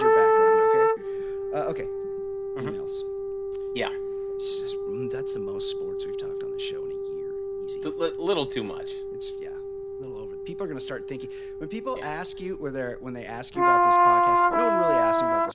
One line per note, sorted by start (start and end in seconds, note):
0.00 0.96 A4
0.96 13.54 G4
13.55 14.52 F4
14.52 15.48 E4